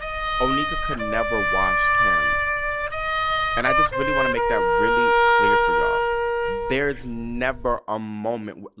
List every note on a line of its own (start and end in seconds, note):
0.00 0.97 D#5
0.98 2.90 D5
2.90 3.63 D#5
3.63 3.88 D5
3.91 4.35 C5
4.35 6.77 A#4